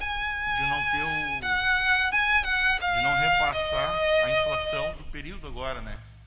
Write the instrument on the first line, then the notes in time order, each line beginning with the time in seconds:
violin
0.00 G#5
1.41 F#5
2.11 G#5
2.44 F#5
2.81 F5
3.52 D#5